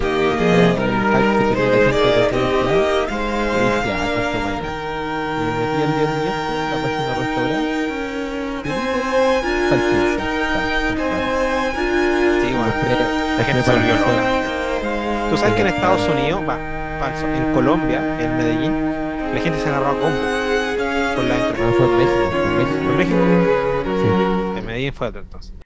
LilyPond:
<<
  \new Staff \with { instrumentName = "violin" } { \time 4/4 \tempo 4 = 78 dis''4 ais'4 c''8 d''8 dis''4 | f''2 g''2~ | g''2.~ g''16 gis''8.~ | gis''4~ gis''16 g''4 gis''4.~ gis''16~ |
gis''16 g''2. f''8.~ | f''4~ f''16 g''2~ g''8.~ | g''2 fis''4 f''8 dis''8 | cis''2 b'4 ais'4 | }
  \new Staff \with { instrumentName = "violin" } { \time 4/4 g'8 gis'8 ais'4 gis'4 g'4 | c''4 ais'2.~ | ais'2.~ ais'16 c''8.~ | c''16 ais'2 c''4 ais'8.~ |
ais'2~ ais'16 c''4.~ c''16~ | c''16 ais'2.~ ais'8.~ | ais'4 gis'2. | ais'4 f'8 fis'8 gis'4 fis'4 | }
  \new Staff \with { instrumentName = "viola" } { \time 4/4 ais4 dis'2.~ | dis'4 d'4 dis'2~ | dis'1~ | dis'16 f'4 dis'2 f'8.~ |
f'16 dis'2.~ dis'8.~ | dis'16 d'4 dis'2~ dis'8.~ | dis'2. cis'8 dis'8 | f'4 cis'2. | }
  \new Staff \with { instrumentName = "cello" } { \time 4/4 dis8 f8 g4 gis8 ais8 c'8 ais8 | gis4 ais4 dis2~ | dis4~ dis16 dis'4 cis'4 c'8.~ | c'16 d'4 dis'4 c'4 d'8.~ |
d'16 dis'4. d'8 c'8 ais8 gis8.~ | gis16 ais4 dis2~ dis8.~ | dis4 c'2 cis'4 | ais4 dis4 f8 cis8 fis4 | }
>>